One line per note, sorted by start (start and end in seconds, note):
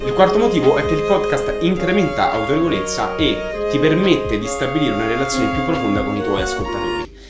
0.00 1.74 G#3
0.00 2.66 G#4
0.00 1.76 C5
0.00 1.74 D#5
1.76 2.65 C#4
1.76 3.52 C#5
1.76 2.64 F5
2.66 3.52 F#3
2.66 3.53 A#4
2.66 4.43 D#5
3.52 4.40 G#3
3.52 6.18 G#4
3.52 4.40 C5
4.40 5.28 C#4
4.40 7.05 C#5
4.40 6.19 F5
5.32 6.16 C4
6.16 7.04 A#3
6.16 6.62 F#4
6.16 6.63 F#5
6.63 7.05 F4
6.63 7.05 A#5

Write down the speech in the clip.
Il quarto motivo è che il podcast incrementa autorevolezza e ti permette di stabilire una relazione più profonda con i tuoi ascoltatori.